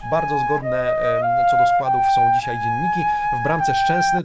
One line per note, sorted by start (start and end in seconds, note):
0.00 0.60 G#5
0.62 1.21 D#5
1.21 1.82 F5
1.83 2.40 G5
2.40 3.59 G#5
3.59 4.19 G5